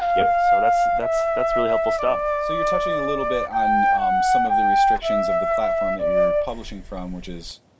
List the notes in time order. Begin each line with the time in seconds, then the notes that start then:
0.00 F5
1.00 E5
1.98 D5
3.52 G5
3.98 F#5
4.48 G5
5.02 E5
5.98 D5